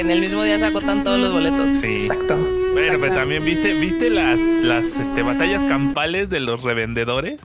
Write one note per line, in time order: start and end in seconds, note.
0.00 0.26 E4
0.27 0.79 D#4
0.81 1.06 C#4
1.06 1.30 B3
1.30 1.81 C#4
1.83 3.38 F#4
3.38 3.87 D#4
3.87 4.91 E4
4.92 5.94 C#4